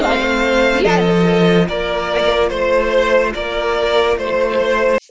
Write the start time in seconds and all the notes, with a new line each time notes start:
0.00 A3 C4 C5 F5
0.82 F3 F4 A4 D#5
1.68 A#3 A#4 D5
2.49 A3 C5
3.34 A#3 A#4 D5
4.16 A3 C5